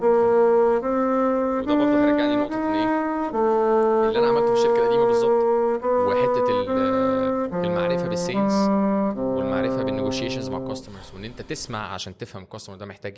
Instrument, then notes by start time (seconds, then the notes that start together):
bassoon
0.00 A#3
0.81 C4
1.64 D4
2.48 D#4
3.32 A3
4.13 A#3
5.81 B3
6.65 C4
7.50 F3
8.32 G3
9.13 C3